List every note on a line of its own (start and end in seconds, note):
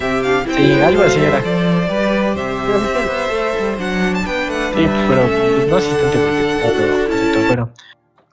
0.00 0.45 C3
0.00 0.23 C4
0.00 0.47 G4
0.00 0.22 E5
0.22 0.44 D4
0.22 0.46 F5
0.44 0.71 C4
0.44 0.91 E4
0.44 1.88 C5
0.44 0.94 G5
0.71 0.94 B3
0.92 1.16 A3
0.92 1.87 A4
0.92 1.17 F5
1.16 1.40 G3
1.16 1.41 E5
1.44 1.88 F3
1.44 2.36 D5
1.88 2.35 G3
1.88 3.28 G4
1.88 2.34 B4
2.34 2.82 C3
2.34 4.23 C5
2.34 3.78 E5
2.84 3.07 C4
3.07 3.30 B3
3.28 3.53 A3
3.28 3.76 A4
3.58 3.78 G3
3.77 4.25 F#3
3.77 5.18 D4
3.77 4.14 F#5
4.14 4.26 A5
4.25 4.48 B3
4.25 5.19 B4
4.25 4.49 G5
4.48 4.71 A3
4.48 4.73 F#5
4.73 5.20 G3
4.73 5.67 E5
5.18 5.66 A3
5.18 5.65 C#4
5.18 7.54 A4
5.66 6.61 D3
5.66 6.62 D4
5.66 7.09 F#5
6.62 7.09 D4
6.62 7.07 F#4
7.07 7.54 C#4
7.07 7.54 E4
7.07 7.54 A5